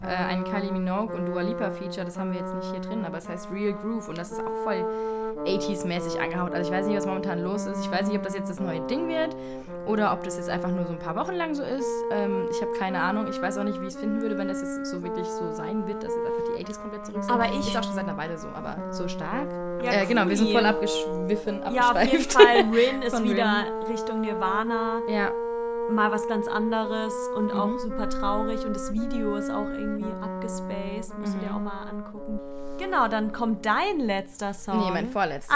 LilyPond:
\new Staff \with { instrumentName = "bassoon" } { \time 4/4 \tempo 4 = 56 fis4 f4 fis4 gis4 | a4 d8 e8 d4 g4 | c4 f2 ais4 | c'4 cis'4 a4 ais8 gis8 |
g4 gis8 fis8 f4 dis4 | cis4 gis4 a4 ais4~ | ais4 b4 c'4 cis'4 | fis4 gis4 cis2 | }